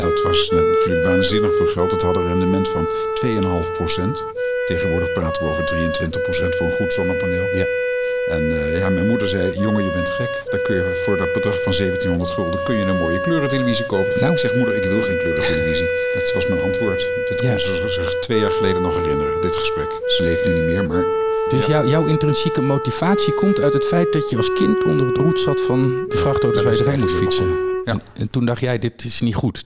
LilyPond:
\new Staff \with { instrumentName = "clarinet" } { \time 4/4 \tempo 4 = 69 gis'8 a'8 b'8 gis'8 a'2~ | a'4 b'4 cis''4 b'4~ | b'2. cis''4 | b'2 cis''2 |
b'1~ | b'4 a'2 b'4 | a'2~ a'8 gis'4. | fis'2 gis'4 fis'4 | }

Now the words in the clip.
dat was net natuurlijk waanzinnig veel geld. Het had een rendement van 2,5 procent. Tegenwoordig praten we over 23 procent voor een goed zonnepaneel. Ja. En eh, ja, mijn moeder zei, jongen, je bent gek. Dan kun je voor dat bedrag van 1700 gulden kun je een mooie kleurentelevisie kopen. Nou. Ik zeg, moeder, ik wil geen kleurentelevisie. Dat was mijn antwoord. Dit Ja. kon ze zich twee jaar geleden nog herinneren, dit gesprek. Ze leeft nu niet meer, maar Dus jouw, jouw intrinsieke motivatie komt uit het feit dat je als kind onder het roet zat van de vrachtauto's waar je erheen moest fietsen. Mee En, en toen dacht jij, dit is niet goed.